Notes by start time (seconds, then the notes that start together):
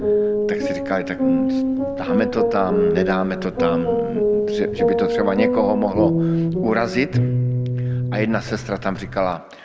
0.00 G#3
0.59 C#4
1.18 C4
1.78 C#4
2.06 B3
2.37 A#3
2.68 G#3
2.94 F#3
3.56 B3
3.85 A#3
4.14 G#3
4.78 A#3
5.35 B3
5.95 E3
6.53 F#3
7.13 B2